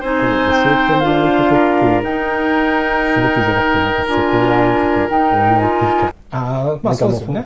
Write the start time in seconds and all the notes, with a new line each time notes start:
0.00 C4 D#4 C5 G#5
0.51 G5
0.99 D4 F4 F5
1.53 A#4
2.03 D#4 G5
4.07 D4 F4 G#5
5.09 D#4 G5
5.59 F4 G#5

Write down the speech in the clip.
構教えてもらうことって全てじゃなくてなんかそこがなんかこう応用っていうかああまあなんかもうそうですよね。